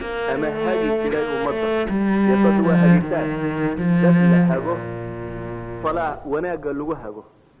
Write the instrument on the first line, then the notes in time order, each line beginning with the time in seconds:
cello
0.00 A#3
0.36 A3
1.13 A#3
1.49 A3
1.89 G3
2.63 F3
3.01 D#3
3.77 F3
4.56 A#2